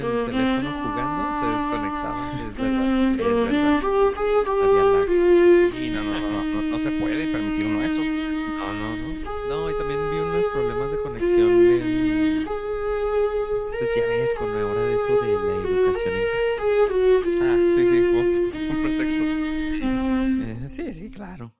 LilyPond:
\new Staff \with { instrumentName = "viola" } { \time 4/4 \tempo 4 = 94 ais8 c'8 d'2. | c'4 ais8 d'8 g'8 gis'8 g'4 | f'4 dis'2.~ | dis'2~ dis'8 gis'4.~ |
gis'4. f'4 dis'4 gis'8~ | gis'4. ais'4 gis'4.~ | gis'8 fis'8 ais'4 gis'8 fis'8 f'4~ | f'4 dis'2 c'4 | }